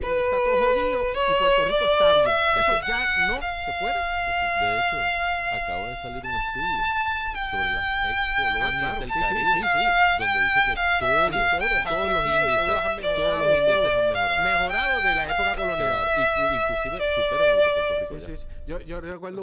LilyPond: \new Staff \with { instrumentName = "violin" } { \time 4/4 \tempo 4 = 106 b'2 cis''4 d''4 | e''4 fis''4 f''2~ | f''2. a''4~ | a''4 g''2. |
a''4 f''4 g''4 f''8 e''8 | f''8 g''8 e''2 d''4~ | d''4 f''4 g''4 f''8 e''8~ | e''2 d''2 | }